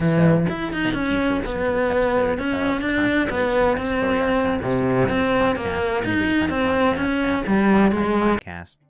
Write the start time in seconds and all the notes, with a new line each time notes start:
0.00 E3
0.49 E4
0.72 D#4
0.93 C#4
1.45 B3
2.38 C#4
2.81 D4
3.29 B3
3.77 C4
4.62 C3
5.08 C4
5.56 A#3
6.04 D#4
6.49 C4
6.96 C#4
7.46 G3
7.91 G#3